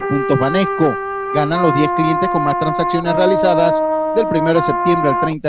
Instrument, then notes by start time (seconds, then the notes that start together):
trombone
0.00 G4
1.53 F4
3.04 D#4
4.54 F4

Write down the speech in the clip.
puntos Banesco. Ganan los 10 clientes con más transacciones realizadas del 1 de septiembre al 30